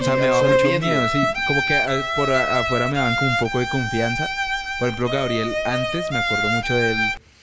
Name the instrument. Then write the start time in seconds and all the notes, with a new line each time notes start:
violin
0.00 C5
0.81 E5
1.34 G5
1.87 E5
2.94 F5
3.44 G5
5.06 D#5
6.11 F5
6.62 G5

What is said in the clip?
o sea, me daba mucho miedo, sí, como que eh, por afuera me daban como un poco de confianza. Por ejemplo, Gabriel, antes me acuerdo mucho de él,